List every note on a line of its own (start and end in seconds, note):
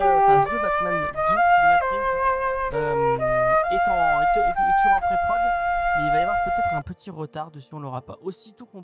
0.00 0.45 G4
0.45 1.13 D5
1.14 1.36 D#5
1.36 1.80 F5
1.80 2.71 C5
2.72 3.17 A#4
3.18 3.63 D#5
3.63 4.54 F5
4.55 5.00 G5
5.01 6.82 F5